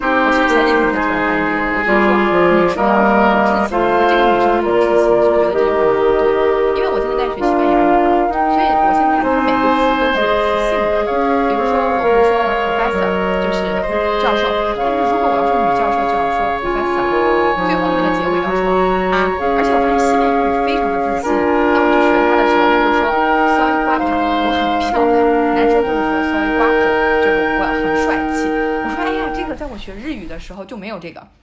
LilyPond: <<
  \new Staff \with { instrumentName = "flute" } { \time 4/4 \tempo 4 = 65 c''2 d''4 dis''4 | f''4 d''4 dis''2 | f''4 g''4 gis''4 dis''4 | f''2 dis''2 |
f''2 gis''2 | ais''4 f''2 gis''4~ | gis''4 g''4 f''2 | g''1 | }
  \new Staff \with { instrumentName = "oboe" } { \time 4/4 g'4 gis'2 ais'4 | c''4 ais'2.~ | ais'2 c''2 | cis''2. c''4 |
cis''1~ | cis''2. ais'4~ | ais'2 c''4 ais'4~ | ais'1 | }
  \new Staff \with { instrumentName = "clarinet" } { \time 4/4 dis'2 f'4 ais4 | f'2 g'2 | f'4 dis'2 gis'4~ | gis'4 ais'2 gis'4~ |
gis'2 f'4 dis'8. f'16 | fis'4 gis'2 f'4~ | f'4 dis'2 d'4 | dis'1 | }
  \new Staff \with { instrumentName = "bassoon" } { \time 4/4 c'8 ais8 gis4 g8 f8 g4 | a4 ais4 dis2 | d'4 dis'4 c'4 gis4 | cis'8 c'8 ais8 gis8 fis4 gis4 |
cis2~ cis8 dis8 f4 | fis4 cis'2 d'4~ | d'4 dis'4 gis4 ais4 | dis1 | }
>>